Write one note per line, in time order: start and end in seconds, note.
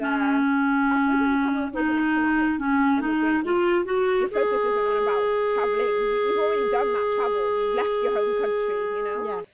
0.00 1.71 C#4
1.73 2.58 D#4
2.58 3.00 C#4
3.00 3.43 D#4
3.44 3.85 F4
3.85 4.27 F#4
4.31 9.44 G#4